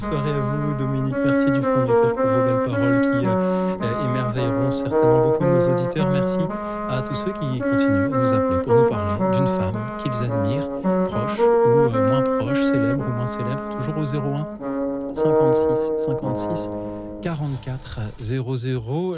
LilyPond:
\new Staff \with { instrumentName = "bassoon" } { \time 4/4 \tempo 4 = 111 gis2 cis'4 c'8 ais8 | c'4 cis'4 fis4 gis4 | cis4 dis4 f4 fis4 | gis2 cis'4 c'4 |
ais8 gis8 fis4 gis4 cis4 | fis8 gis8 ais4 c'4 cis'4 | gis2. cis4 | dis2 gis,2 | }